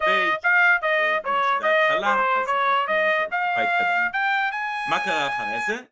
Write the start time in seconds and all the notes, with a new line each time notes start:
0.00 D#5
0.43 F5
0.81 D#5
1.24 C#5
1.61 D#5
2.05 C5
2.46 C#5
2.87 D#5
3.31 F5
4.12 G5
4.51 G#5